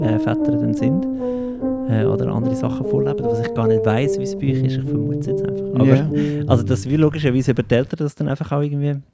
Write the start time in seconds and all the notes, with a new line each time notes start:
0.00 D#4
0.39 D4
0.78 C4
1.18 B3
1.61 C4
1.98 G3
2.41 C4
2.82 G#3
3.21 A#3
3.62 A3
4.01 G3
4.46 C3
4.84 D3
5.25 G3
6.08 D3
6.46 G2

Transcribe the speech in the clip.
äh, Väter dann sind äh, oder andere Sachen vorleben, was ich gar nicht weiß, wie es bei euch ist. Ich vermute es jetzt einfach. Aber, ja. Also, dass wie logischerweise über die Eltern das dann einfach auch irgendwie